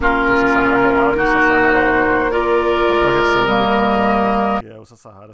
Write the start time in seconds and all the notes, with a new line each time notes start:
0.00 A#3 C#4 F4 A#4
1.15 D#4 F#4
1.74 C5
2.31 F4 A#4 D5
2.88 G#3
3.45 G3 A#3 D#5